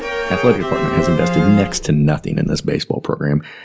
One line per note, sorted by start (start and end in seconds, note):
0.00 0.59 A#3
0.00 0.29 A#4
0.00 0.58 C#5
0.00 0.60 G5
0.31 0.60 G#4
0.60 1.13 C4
0.60 1.18 G4
0.60 1.77 C5
0.60 1.17 E5
1.13 1.72 F3
1.13 1.76 G#4
1.13 1.75 F5